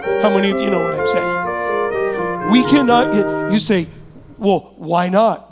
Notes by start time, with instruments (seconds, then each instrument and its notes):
0.00 tuba G3, trombone A#4, horn C#5, trumpet G5
0.49 tuba C4, trombone G4, horn C5, trumpet E5
0.73 tuba A#3
0.95 tuba A3, trombone F4, trumpet F5
1.20 tuba F3
1.43 tuba A#3, horn A#4, trumpet D5
1.66 tuba G#3
1.91 tuba G3, trombone G4, trumpet D#5
2.13 tuba F3, trombone F4, trumpet D5
2.37 tuba D#3, horn G#4, trumpet C5
2.63 tuba C#3, trumpet A#4
2.86 tuba D#3, trombone D#4, horn G4